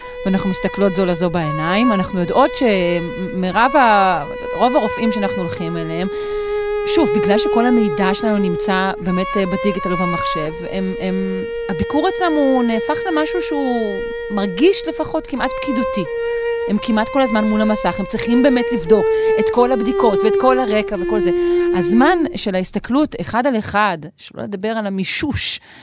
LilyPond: \new Staff \with { instrumentName = "viola" } { \time 4/4 \tempo 4 = 86 b'2 cis''4 b'4~ | b'4 cis''4 b'2 | gis'1~ | gis'4 cis''8 c''8 cis''4 ais'4~ |
ais'1~ | ais'2 c''4 ais'4 | c''2 ais'4 a'4 | g'2 f'2 | }